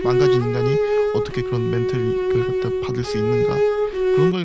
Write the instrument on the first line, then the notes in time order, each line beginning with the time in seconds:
viola
0.00 F#4
0.40 G#4
1.31 F#4
3.03 G#4
3.93 F#4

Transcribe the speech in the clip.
망가진 인간이 어떻게 그런 멘트를 갖다 받을 수 있는가 그런 걸